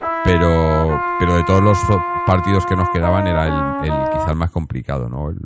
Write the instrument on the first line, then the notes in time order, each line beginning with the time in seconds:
trombone
0.01 E4
0.88 F4
3.01 D#4
3.46 C#4
3.87 D#4